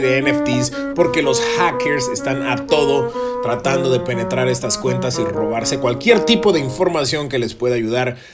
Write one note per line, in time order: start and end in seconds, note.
0.00 0.20 C#4
0.20 0.68 D4
0.71 0.95 C#4
0.96 1.21 B3
1.21 1.69 A#3
1.70 2.16 B3
2.16 2.64 C#4
2.67 3.11 A#3
3.11 3.59 B3
3.63 4.11 F3
4.11 4.59 F#3
4.61 4.84 G#3
4.84 5.09 F#3
5.13 5.32 E3
5.32 5.55 D#3
5.55 6.04 C#3
6.06 6.49 D#3
6.49 6.97 G#2